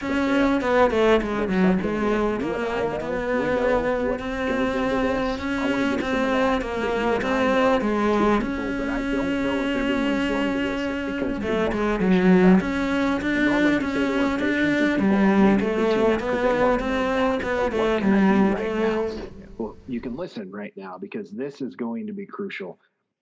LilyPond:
\new Staff \with { instrumentName = "cello" } { \time 4/4 \tempo 4 = 100 cis'4 b8 a8 gis8 fis8 gis4 | ais4 b2 c'4~ | c'4 cis'4 c'4 ais4 | c'4 gis4 cis'2~ |
cis'2. a8 gis8 | fis4 cis'4 d'4 cis'4 | d'4 g4 a4 b4 | c'4 b8 a8 g4 a4 | }